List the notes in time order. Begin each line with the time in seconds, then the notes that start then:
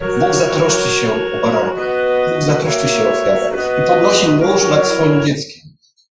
0.00 F#3 F#4 A#4 C#5
1.75 B3 B4 D#5
2.64 A#3 C#5 E5
3.52 B3 B4 D#5
4.40 F#3 A#4 C#5
4.86 E4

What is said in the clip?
Bóg zatroszczy się o baranka. Bóg zatroszczy się o ofiarę. I podnosi nóż nad swoim dzieckiem.